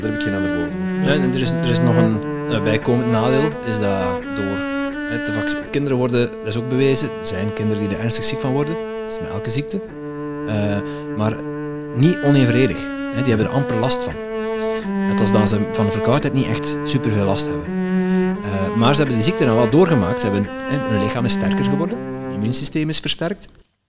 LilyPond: \new Staff \with { instrumentName = "cello" } { \time 4/4 \tempo 4 = 85 d'4 fis4 e4 d4 | a4 b4 cis'4 d'4 | a1~ | a2 d2~ |
d4 d'4 cis'4 b4 | a4 g4 a4 d4~ | d4 fis4 gis4 a4 | b4 c'4 g4 c4 | }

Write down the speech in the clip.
Daar heb ik geen andere woorden voor. En er, is, er is nog een uh, bijkomend nadeel, is dat door hè, te kinderen worden, dat is ook bewezen, er zijn kinderen die er ernstig ziek van worden, dat is met elke ziekte, uh, maar niet onevenredig. Die hebben er amper last van. Net als dan ze van de verkoudheid niet echt superveel last hebben. Uh, maar ze hebben de ziekte dan wel doorgemaakt. Ze hebben, hun lichaam is sterker geworden, hun immuunsysteem is versterkt.